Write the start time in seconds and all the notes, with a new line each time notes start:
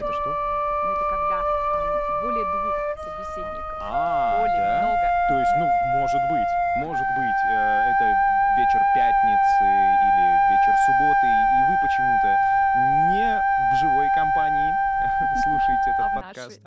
0.00 D5
2.95 D#5
3.91 F5
6.87 G5